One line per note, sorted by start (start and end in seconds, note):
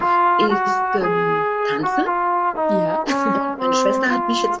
0.00 0.50 F4
0.50 1.01 F#4
1.03 1.80 G#4
1.82 2.05 F#4
2.05 2.55 F4
2.55 3.06 D#4
3.08 3.57 C#4
3.57 4.08 C4
4.08 4.59 F4